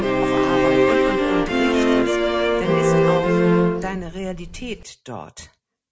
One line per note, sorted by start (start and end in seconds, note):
0.00 0.88 C3
0.00 1.18 D#4
0.00 1.47 G4
0.00 1.46 C5
0.90 1.18 C4
1.18 1.47 A#3
1.18 1.47 D4
1.47 2.05 A3
1.47 2.06 C4
1.47 2.65 F4
1.47 1.73 F5
1.73 2.02 D#5
2.05 2.63 A#3
2.05 3.22 A#3
2.05 2.62 D5
2.62 3.22 E3
2.62 3.23 G4
2.62 3.79 C5
3.23 3.83 F3
3.23 3.82 A3
3.23 3.81 F4